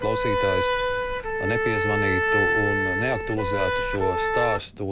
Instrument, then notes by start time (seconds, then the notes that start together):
oboe
0.00 B4
1.23 A4
3.36 B4
3.99 A4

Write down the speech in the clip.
klausītājs nepiezvanītu un neaktualizētu šo stāstu.